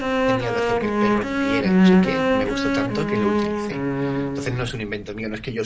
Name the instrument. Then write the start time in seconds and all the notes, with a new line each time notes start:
cello
0.00 C4
0.40 A#3
0.81 G#3
1.22 C#4
1.63 F#3
2.04 C4
2.48 C#4
2.89 G#3
3.70 C#3